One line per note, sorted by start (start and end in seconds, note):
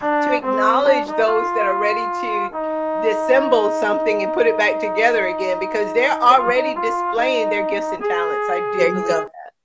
0.01 0.42 D4
0.42 0.84 C4
0.86 1.07 D4
1.07 1.27 D#4
1.27 2.52 F4
2.52 6.32 D#4
6.36 6.56 F4
6.56 6.75 D#4
6.75 7.17 F4
7.17 8.00 D#4
8.00 9.27 G#4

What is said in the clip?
to acknowledge those that are ready to dissemble something and put it back together again because they're already displaying their gifts and talents. I do believe go.